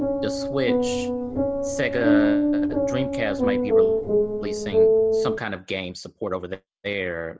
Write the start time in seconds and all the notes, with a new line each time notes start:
0.00 C#4
0.66 B3
1.35 C#4
2.02 D4
2.72 C#4
3.39 B3
3.68 A3
4.07 G#3
4.71 A3